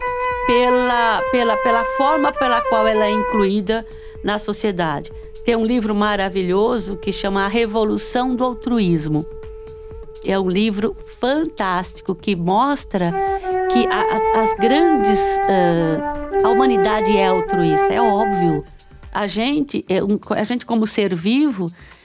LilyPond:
\new Staff \with { instrumentName = "flute" } { \time 4/4 \tempo 4 = 103 b'2 c''2 | d''8 c''8 b'4 a'2~ | a'1~ | a'1~ |
a'1~ | a'2~ a'8 g'8 fis'4 | a'4 g'2 d'4 | g'4 a'4 g'2 | }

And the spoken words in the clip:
pela, pela, pela forma pela qual ela é incluída na sociedade. Tem um livro maravilhoso que chama A Revolução do Altruísmo. É um livro fantástico que mostra que a, a, as grandes. Uh, a humanidade é altruísta, é óbvio. A gente, é um, a gente, como ser vivo,